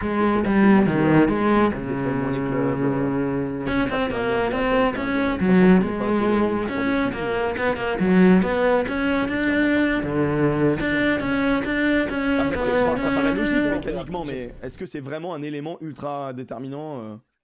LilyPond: \new Staff \with { instrumentName = "cello" } { \time 4/4 \tempo 4 = 139 gis4 g4 dis4 gis4 | cis1~ | cis8 cis'8 c'8 ais4 c'4 cis'8~ | cis'8 fis4 gis2 cis'8~ |
cis'8 ais4 b8 ais8 fis4 b8~ | b8 cis'4 d'4.~ d'16 d8.~ | d4 d'4 cis'4 d'4 | cis'4 b4 cis'4 d'4 | }